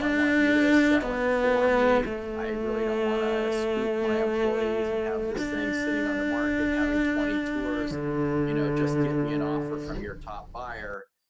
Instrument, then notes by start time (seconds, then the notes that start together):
cello
0.00 D4
1.01 B3
2.05 A3
5.37 D4
7.90 D3